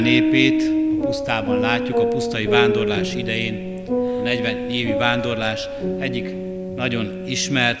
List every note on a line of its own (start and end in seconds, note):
0.00 0.97 D#4
0.99 1.46 C#4
1.46 1.91 B3
1.91 2.40 A#3
2.45 2.93 G#3
2.94 3.88 F#3
3.88 4.84 B3
4.85 5.80 C#4
5.80 7.74 F#3